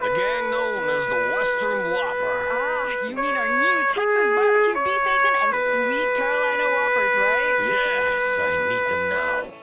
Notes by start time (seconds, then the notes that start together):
0.00 B4
3.15 C#5
3.96 G#4
4.74 C#5
5.52 B4